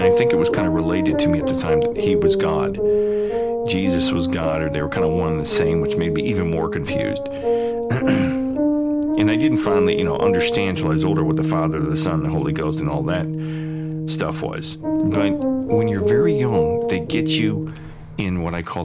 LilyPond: \new Staff \with { instrumentName = "tuba" } { \time 4/4 \tempo 4 = 109 ais4 dis'4 d'8 c'8 ais8 gis8 | g4 gis4 ais4 c'4 | cis'4 ais4 gis2~ | gis8 cis'4 ais4 c'4 d'8~ |
d'8 dis'4 gis4 ais4 dis8~ | dis1~ | dis2. dis'8 d'8 | c'8 ais8 gis4 ais4 dis4 | }